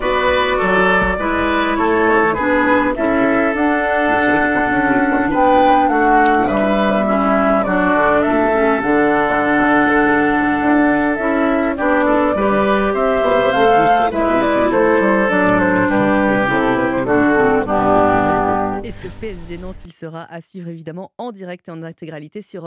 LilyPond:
<<
  \new Staff \with { instrumentName = "flute" } { \time 4/4 \tempo 4 = 102 d''2. cis''4 | b'4 e''4 fis''2~ | fis''4 g''4 fis''4 e''4~ | e''4 d''4 e''4 fis''4~ |
fis''2. e''4 | d''2 e''4 f''4 | e''8 d''8 c''4 d''8 c''8 b'4 | a'8 b'16 c''16 a'4 g'2 | }
  \new Staff \with { instrumentName = "oboe" } { \time 4/4 b'4 a'4 b'4 a'4 | gis'4 a'2.~ | a'4 b'4 fis'4 b'4 | e'4 fis'4 a'2~ |
a'1 | g'8 a'8 b'4 c''2 | b'4 a'2 g'4~ | g'4 fis'4 d'2 | }
  \new Staff \with { instrumentName = "clarinet" } { \time 4/4 fis'2 e'2 | d'4 e'4 d'2~ | d'1 | cis'4 d'4. cis'8 d'4~ |
d'2. e'4 | d'4 g'2 a'4 | e'2 d'2 | e'4 d'8 c'8 b2 | }
  \new Staff \with { instrumentName = "bassoon" } { \time 4/4 b4 fis4 gis4 a4 | b4 cis'4 d'2 | cis'4 b4 a4 g4~ | g4 fis8 d8 a4 d4~ |
d2 d'4 cis'4 | b4 g4 c'8 b8 a4 | gis4 a8 g8 fis4 g4 | c4 d4 g,2 | }
>>